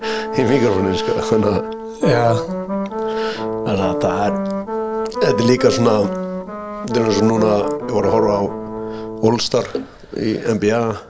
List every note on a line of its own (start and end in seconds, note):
0.00 2.00 A3
2.00 2.22 D3
2.24 2.46 E3
2.46 2.67 F#3
2.67 2.89 G3
2.89 3.33 A3
3.34 3.76 A2
3.76 4.21 D3
4.25 4.65 G3
4.65 5.09 A3
5.13 5.55 B3
5.55 5.99 C4
6.01 6.45 F#3
6.46 6.88 G#3
6.88 7.32 A3
7.34 7.56 F3
7.60 7.78 D3
7.78 8.00 B2
8.00 8.44 E3
8.44 9.33 A2